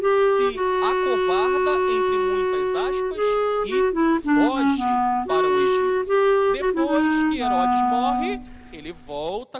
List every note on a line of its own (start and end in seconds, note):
0.00 0.53 G4
0.54 3.14 F#4
3.14 3.67 G#4
3.68 3.92 F#4
3.92 4.18 E4
4.24 4.50 D4
4.51 4.76 C#4
4.76 5.26 B3
5.26 6.05 F#4
6.06 6.58 G4
6.59 6.72 F#4
6.73 6.85 E4
6.85 7.36 D#4
7.36 8.41 B3